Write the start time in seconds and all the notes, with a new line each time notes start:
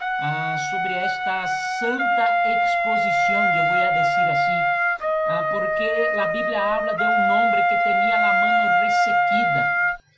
0.00 F#5
1.99 F5
5.00 D#5
6.97 F5